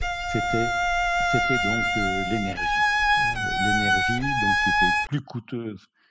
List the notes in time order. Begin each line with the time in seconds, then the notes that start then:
0.01 F5
2.56 G#5
3.35 F#5
4.21 G#5